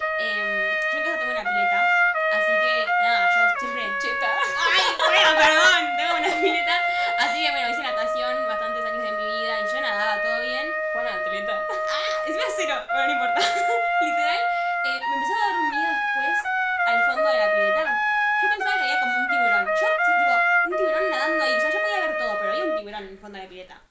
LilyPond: \new Staff \with { instrumentName = "trumpet" } { \time 4/4 \tempo 4 = 84 dis''2 f''4 dis''4 | f''4 cis''2 dis''4 | f''2. dis''4~ | dis''1~ |
dis''2 f''2~ | f''4 ais''4 gis''4 fis''8 f''8 | dis''4 gis''4 fis''4 f''8 dis''8 | f''4 dis''2. | }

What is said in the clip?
em, yo en casa tengo una pileta. Así que, nada, yo siempre Cheta. Ay, bueno, perdón, tengo una pileta. Así que bueno, hice natación bastantes años de mi vida y yo nadaba todo bien. Juana, atleta. Ah, encima cero, bueno, no importa. Literal, eh, me empezó a dar un miedo después al fondo de la pileta. Yo pensaba que había como un tiburón. Yo, sí, tipo, un tiburón nadando ahí. O sea, yo podía ver todo, pero había un tiburón en el fondo de la pileta.